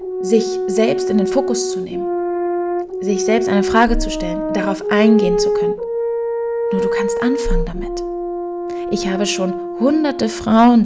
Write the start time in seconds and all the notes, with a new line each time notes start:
0.00 F#4
1.90 F4
2.88 F#4
3.86 D#4
4.79 G#4
5.78 A#4
7.73 F4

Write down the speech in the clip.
sich selbst in den Fokus zu nehmen, sich selbst eine Frage zu stellen, darauf eingehen zu können. Nur du kannst anfangen damit. Ich habe schon hunderte Frauen